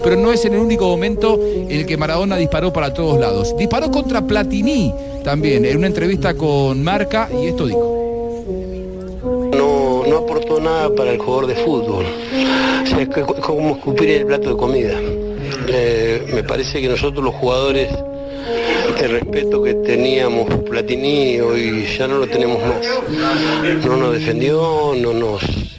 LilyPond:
\new Staff \with { instrumentName = "tuba" } { \time 4/4 \tempo 4 = 78 ais4. gis8 fis4 cis'4 | ais4 c'4 cis'4 gis4 | cis4 cis'8 b8 ais4 fis4 | b4 ais4 gis4 ais4 |
c'4 cis'4 gis2 | cis2. cis'4 | ais4 gis2.~ | gis4 ais4 dis2 | }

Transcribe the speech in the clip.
Pero no es en el único momento en el que Maradona disparó para todos lados. Disparó contra Platini también, en una entrevista con Marca, y esto dijo. no, no aportó nada para el jugador de fútbol. O sea, es como escupir el plato de comida. Eh, me parece que nosotros los jugadores, el respeto que teníamos Platini hoy ya no lo tenemos más. No nos defendió, no nos,